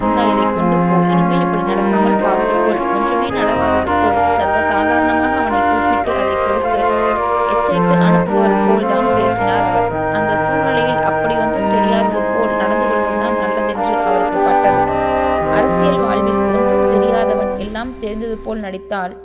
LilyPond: <<
  \new Staff \with { instrumentName = "flute" } { \time 4/4 \tempo 4 = 109 gis'2. ais'4 | c''4 cis''4 dis''4 f''4 | g''2 f''4 dis''4 | f''8 dis''8 d''4 c''4 ais'4 |
f''2 g''2~ | g''4 ais''4 gis''2~ | gis''4 f''4 g''4 dis''4~ | dis''4 d''2. | }
  \new Staff \with { instrumentName = "saxophone" } { \time 4/4 dis'4 f'2~ f'8 dis'8 | fis'8 f'4. dis'4 ais'4~ | ais'2. c''4~ | c''4 ais'4 a'4 g'4 |
c''4 ais'2.~ | ais'2 c''2~ | c''4 ais'8 gis'8 g'2~ | g'1 | }
  \new Staff \with { instrumentName = "trombone" } { \time 4/4 c'2 cis'4. dis'8~ | dis'4 cis'4 gis'8 fis'8 f'8 d'8 | dis'2 f'4 g'4 | f'2~ f'8 dis'8 d'4 |
c'4 d'4 dis'2~ | dis'1~ | dis'4 d'2. | c'2 b2 | }
  \new Staff \with { instrumentName = "cello" } { \time 4/4 gis4 f2 g4 | a4 ais4 c'4 d'8 ais8 | dis'2 d'4 c'8 ais8 | a4 ais4 f4 g4 |
a4 ais4 dis2~ | dis4 g4 gis2~ | gis4 ais4 b4 c'4 | dis8 f8 g2. | }
>>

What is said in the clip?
இந்தா இதை கொண்டு போ. இனிமேல் இப்படி நடக்காமல் பார்த்துக்கொள். ஒன்றுமே நடவாதது போல் சர்வ சாதாரணமாக அவனை கூப்பிட்டு அதை கொடுத்து எச்சரித்து அனுப்புவர் போல்தான் பேசினார் அவர். அந்த சூழ்நிலையில் அப்படியொன்றும் தெரியாதது போல் நடந்து கொள்வதுதான் நல்லதென்று அவருக்கு பட்டது. அரசியல் வாழ்வில் ஒன்றும் தெரியாதவன் எல்லாம் தெரிந்தது போல் நடித்தால்